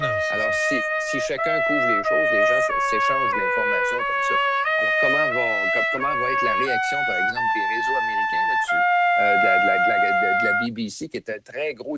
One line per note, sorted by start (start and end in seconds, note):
0.00 1.32 D#5
1.37 2.03 E5
2.03 2.68 D#5
2.68 3.32 C#5
3.32 3.98 B4
3.98 4.64 C#5
4.64 5.31 D#5
5.31 5.98 E5
5.98 6.65 C#5
6.66 7.32 F#5
7.35 8.67 A5
8.67 10.66 F5